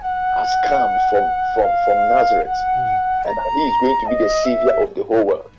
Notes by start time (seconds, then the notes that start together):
0.00 F#5
1.62 F5
2.43 F#5
3.27 A#5
4.06 D#5
4.44 E5